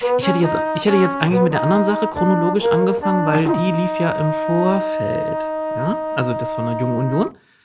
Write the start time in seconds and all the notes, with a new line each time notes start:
0.01 B3
0.21 C#4
0.43 D#4
0.87 C#4
1.32 B3
1.50 D#4
2.14 D4
2.60 A#3
3.01 D4
3.47 D#4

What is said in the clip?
Ich hätte jetzt, ich hätte jetzt eigentlich mit der anderen Sache chronologisch angefangen, weil so. die lief ja im Vorfeld. Ja, also das von der Jungen Union.